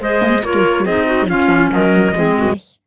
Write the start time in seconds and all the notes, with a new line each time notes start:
0.00 G#3 G#4 C5 D#5
0.44 A#3 F4 A#4 C#5
0.82 C4 D#4 G#4 D#5
1.05 F#4
1.28 C#4 F4 F5
1.70 F#3 A#4 D#5
2.14 G#3 C4 G#4
2.37 F#4